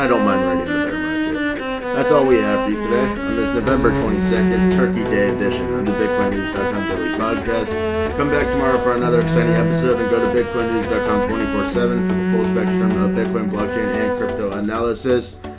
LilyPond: \new Staff \with { instrumentName = "cello" } { \time 4/4 \tempo 4 = 133 c'4. d'8 dis'4 d'8 c'8 | b4 c'4 gis4 cis'4 | cis4 fis2 b,4~ | b,4 b4 dis'8 b8 e'8 dis'8 |
cis'8 b8 a4 b2 | e2 b4 ais4 | b4 cis'4 fis2~ | fis2 b2 | }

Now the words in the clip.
I don't mind riding the bear market. That's all we have for you today on this November 22nd, Turkey Day edition of the BitcoinNews.com Daily Podcast. Come back tomorrow for another exciting episode and go to BitcoinNews.com 24 7 for the full spectrum of Bitcoin, blockchain, and crypto analysis.